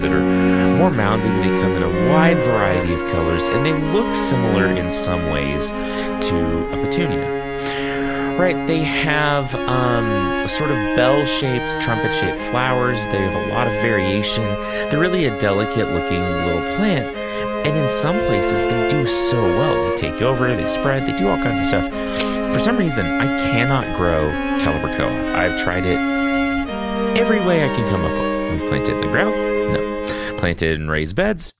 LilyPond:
<<
  \new Staff \with { instrumentName = "violin" } { \time 4/4 \tempo 4 = 63 fis'4 ais'4 c''4 cis''4 | dis''2. f''4~ | f''2 gis''2 | g''4 gis''2 dis''4 |
f''2 dis''4 f''4 | cis''4 dis''4 f''4 dis''4 | f''4 gis''4. fis''8 f''4 | dis''4 cis''4 c''2 | }
  \new Staff \with { instrumentName = "violin" } { \time 4/4 cis'4 fis'2 f'4 | ais'4 gis'2.~ | gis'2 cis''4 c''4 | ais'4 c''2. |
cis''2 c''2 | ais'4 gis'2.~ | gis'1 | ais'2 gis'2 | }
  \new Staff \with { instrumentName = "viola" } { \time 4/4 ais4 cis'4 dis'4 cis'4~ | cis'2 c'4 cis'4~ | cis'2 f'4 dis'4~ | dis'2. gis'4~ |
gis'2. f'4~ | f'4 dis'4 cis'4 c'4 | cis'4 dis'8 cis'8 dis'4 cis'4 | ais4 dis'2. | }
  \new Staff \with { instrumentName = "cello" } { \time 4/4 fis,4 fis4 f8 dis8 ais4 | gis8 fis8 gis2 cis4~ | cis2 cis'4 dis'4 | dis4 gis2. |
cis'2 gis4 a4 | ais4 c'4 cis'4 gis4 | cis'4 c'2 cis'4 | g2 gis2 | }
>>